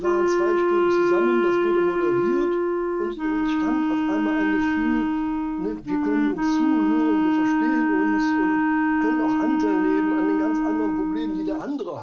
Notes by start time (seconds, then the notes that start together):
0.00 F4
3.16 D#4
5.85 D4
6.33 D#4